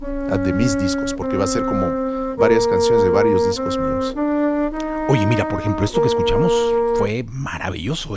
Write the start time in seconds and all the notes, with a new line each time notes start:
0.00 C#4
1.19 C4
2.36 A#3
3.55 C4
4.14 D4
4.72 D#4
5.93 A#3